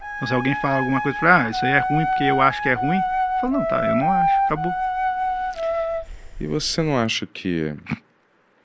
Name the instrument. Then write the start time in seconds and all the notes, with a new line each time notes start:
flute
0.00 G#5
1.50 F#5
2.48 G#5
2.73 F#5
3.50 E5
4.00 G5
4.54 F#5
5.54 E5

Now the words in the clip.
Então, se alguém fala alguma coisa, fala, ah, isso aí é ruim porque eu acho que é ruim, você fala, não, tá, eu não acho, acabou. E você não acha que